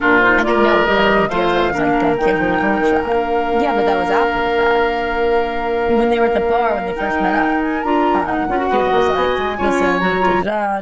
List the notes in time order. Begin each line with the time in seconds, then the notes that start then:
0.00 A#2 D4 F4 A#4
0.19 D#4 C5
0.42 A#3 F4 A#4 D5
0.67 A3
0.85 G3 G4 D#5
1.28 A3 F4 C5 F5
1.73 A#3 D4 A#4
2.16 D#3 D#4 G5
2.38 F3
2.61 G3
2.79 D#3
3.04 A#3 D4 F5
6.95 D#4 G5
7.61 G#5
7.83 D4 F4 A#5
8.24 D#4 F#5
8.48 C#4 F4
8.58 F#4
8.69 B3 D#5
8.91 A#3
9.14 B3 G#5
9.37 G#3
9.57 C#4 F4 C#5
9.99 F#3 F#4 A#5
10.21 F4